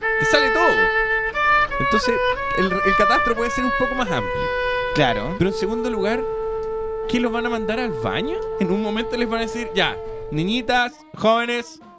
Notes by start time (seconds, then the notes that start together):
0.01 A4
1.33 D5
1.69 C#5
2.02 B4
2.35 C#5
2.69 D5
3.35 C#5
4.06 B4
5.40 A4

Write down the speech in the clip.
Te sale todo. Entonces, el, el catastro puede ser un poco más amplio. Claro. Pero en segundo lugar, ¿qué los van a mandar al baño? En un momento les van a decir, ya, niñitas, jóvenes,